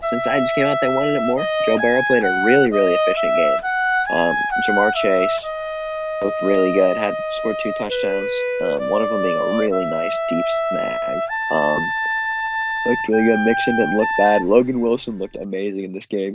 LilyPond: \new Staff \with { instrumentName = "clarinet" } { \time 4/4 \tempo 4 = 133 e''2. dis''4 | gis''4 fis''4 dis''4 e''4 | fis''4 gis''4 fis''4 e''4 | dis''1~ |
dis''4. b'2 d''8~ | d''4. e''2~ e''8~ | e''4 a''2.~ | a''4 g''2 a''4 | }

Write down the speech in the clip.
Cincy just came out, they wanted it more. Joe Burrow played a really really efficient game. Um, Ja'Marr Chase looked really good. Had scored two touchdowns. Um, one of them being a really nice deep snag. Um, looked really good. Mixon didn't look bad. Logan Wilson looked amazing in this game.